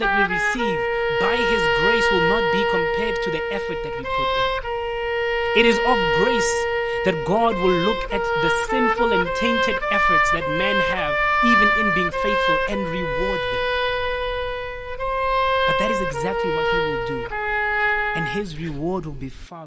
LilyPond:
\new Staff \with { instrumentName = "oboe" } { \time 4/4 \tempo 4 = 104 g'8 gis'8 ais'2.~ | ais'2. c''4 | ais'1~ | ais'4 c''4 ais'4 a'8 ais'8 |
c''4 d''4 c''4 d''4~ | d''4 c''4 b'2~ | b'2 c''2 | ais'2 gis'2 | }